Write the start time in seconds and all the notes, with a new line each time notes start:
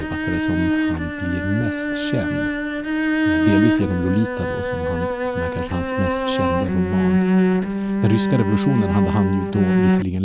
0.00 D#4
0.97 D4
2.84 D#4
3.79 B3
5.71 C4
6.67 F#3
7.64 G3
9.52 F#3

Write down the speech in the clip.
författare som han blir mest känd. Eh, delvis genom Lolita då, som, han, som är kanske hans mest kända roman. Den ryska revolutionen hade han ju då visserligen